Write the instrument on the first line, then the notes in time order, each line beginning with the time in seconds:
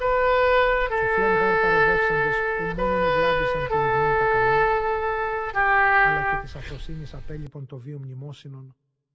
oboe
0.00 B4
0.89 A4
2.77 B4
3.70 A4
5.53 G4